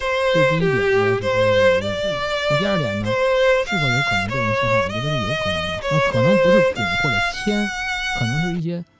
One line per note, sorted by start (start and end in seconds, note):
0.00 0.60 C5
0.60 1.21 G4
1.21 1.81 C5
1.81 3.03 D5
3.04 3.65 C5
3.66 4.27 F5
4.29 4.89 C#5
4.89 5.81 D#5
5.81 6.11 C#5
6.11 6.72 C5
6.75 7.33 F5
7.33 8.55 F#5